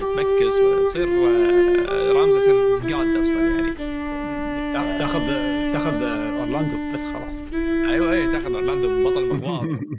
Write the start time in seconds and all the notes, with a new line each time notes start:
0.00 G4
0.94 F4
1.86 G4
2.82 E4
3.77 D4
7.51 E4
8.43 F#4